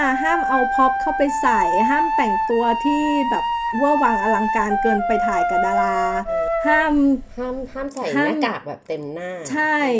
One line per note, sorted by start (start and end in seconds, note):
0.00 1.25 G5
1.25 2.50 A5
2.50 3.72 A#5
3.72 4.66 A5
4.68 4.98 G5
4.98 6.23 F5
6.24 6.87 E5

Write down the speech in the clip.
ห้ามเอาพ็อปเข้าไปใส่ ห้ามแต่งตัวที่แบบเวอร์วังอลังการเกินไปถ่ายกับดาราห้ามห้ามห้ามใส่ห้ามหน้ากากแบบเต็มหน้า ใช่